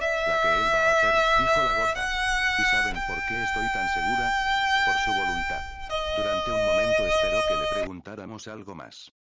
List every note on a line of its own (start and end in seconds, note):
0.00 1.94 E5
1.94 2.93 F#5
2.95 5.89 G5
5.89 7.86 D#5